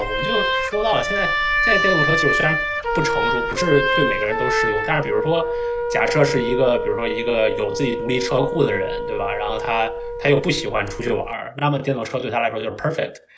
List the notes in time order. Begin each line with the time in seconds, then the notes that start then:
0.00 C5
0.71 D5
2.84 A#4
3.56 C5
4.29 A4
4.98 A#4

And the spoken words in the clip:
我们就说到了现在，现在电动车技术虽然不成熟，不是对每个人都适用，但是比如说，假设是一个，比如说一个有自己独立车库的人，对吧？然后他他又不喜欢出去玩，那么电动车对他来说就是 perfect，